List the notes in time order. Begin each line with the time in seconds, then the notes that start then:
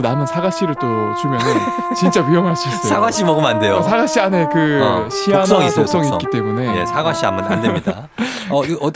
0.00 E4
0.77 F4
3.13 D#4
4.30 D4
4.69 D#4
5.09 G4
5.47 G#4
5.84 D4
6.23 G4
6.66 F4
7.03 E4